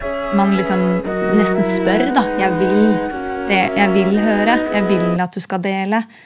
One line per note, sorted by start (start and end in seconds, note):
0.00 1.03 C#4
0.00 1.04 G#4
0.00 0.52 C#5
0.00 1.03 E5
0.54 1.04 B4
1.03 2.06 F#3
1.03 1.56 F#4
1.03 2.07 A#4
1.03 1.54 D#5
1.54 2.07 E4
1.54 1.80 E5
1.82 3.60 F#5
2.06 3.10 G#3
2.06 3.10 D#4
2.06 3.10 B4
3.10 4.12 A#3
3.10 4.14 C#4
3.10 4.65 F#4
3.60 4.12 E5
4.12 5.16 B3
4.12 4.66 D#4
4.12 5.17 D#5
4.66 5.17 E4
4.66 5.17 G#4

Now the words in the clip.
man liksom nesten spør, da. Jeg vil det. Jeg vil høre. Jeg vil at du skal dele.